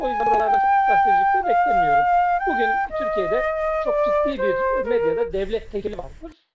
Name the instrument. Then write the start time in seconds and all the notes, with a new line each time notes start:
flute
0.00 G#5
0.46 G5
1.43 F5
2.39 G5
2.89 D#5
3.85 D5
4.37 C5
4.84 A#4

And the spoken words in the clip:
O yüzden buralarda çok gazetecilik de beklemiyorum. Bugün Türkiye'de çok ciddi bir medyada devlet tekeli vardır.